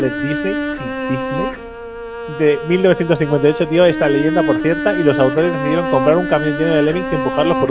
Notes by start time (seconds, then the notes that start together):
0.00 D4
0.77 C4
1.55 A#3
3.86 D#4
4.60 D4
5.40 C4
6.13 D4
6.92 C4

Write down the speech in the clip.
de Disney, sí, Disney, de 1958 dio esta leyenda por cierta y los autores decidieron comprar un camión lleno de lemmings y empujarlos por